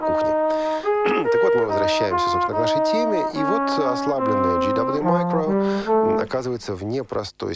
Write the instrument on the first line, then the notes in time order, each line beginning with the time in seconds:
trombone
0.00 D#4
0.83 G#4
1.24 A#4
1.69 D#4
2.10 F4
2.52 D#4
3.33 C#4
4.17 C4
5.01 F3
5.46 G3
5.84 A3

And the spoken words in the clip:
кухне. так вот, мы возвращаемся, собственно, к нашей теме. И вот ослабленная GW Micro оказывается в непростой